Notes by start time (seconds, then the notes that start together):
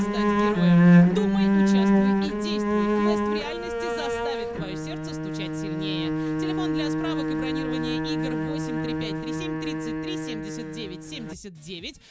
0.00 G#3
0.55 F3
1.16 G3
2.28 G#3
3.41 A#3
4.58 D#3